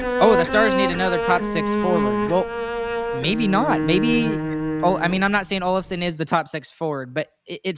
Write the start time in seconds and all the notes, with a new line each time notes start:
0.00 B3
0.47 C4
0.94 A#3
1.38 G#3
2.30 A#3
3.24 D#3